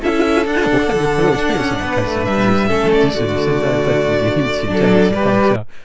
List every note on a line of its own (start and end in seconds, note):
0.00 0.46 C#4
0.00 0.46 E4
0.00 1.78 A4
0.00 0.46 E5
0.46 0.90 D4
0.46 2.67 D4
0.46 2.24 F#5
0.91 1.35 D3
1.35 1.56 D4
1.56 1.79 C#4
1.81 2.03 B3
1.81 2.67 B4
2.04 2.27 A3
2.24 2.70 G3
2.24 2.90 E5
2.67 3.14 A3
2.67 3.12 C#4
2.67 3.12 A4
2.92 5.56 D5
3.13 4.69 D3
3.13 4.67 A3
3.13 4.69 F#4
4.67 5.11 F#3
4.67 5.12 D4
4.67 5.13 A4
5.11 5.56 G3
5.11 5.56 G4
5.11 5.56 B4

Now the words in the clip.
我看你的朋友圈也是蛮开心的。其实，即使你现在在吉林疫情这样的情况下，